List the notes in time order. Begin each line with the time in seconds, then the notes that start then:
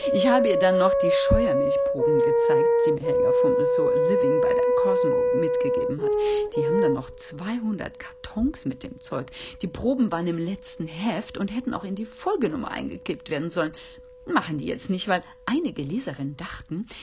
0.00 C#5
1.98 A#4
3.02 B4
5.98 G#4
6.53 A#4
6.99 B4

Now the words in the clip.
Ich habe ihr dann noch die Scheuermilchproben gezeigt, die mir Helga vom Ressort Living bei der Cosmo mitgegeben hat. Die haben dann noch 200 Kartons mit dem Zeug. Die Proben waren im letzten Heft und hätten auch in die Folgenummer eingekippt werden sollen. Machen die jetzt nicht, weil einige Leserinnen dachten,